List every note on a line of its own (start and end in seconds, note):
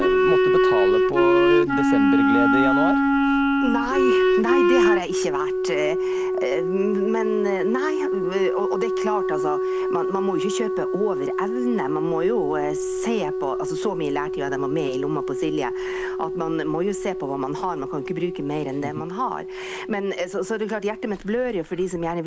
0.00 1.11 F#4
1.13 1.66 F4
1.66 3.88 C#4
3.90 4.44 F#4
4.44 4.99 F4
5.02 21.13 F#4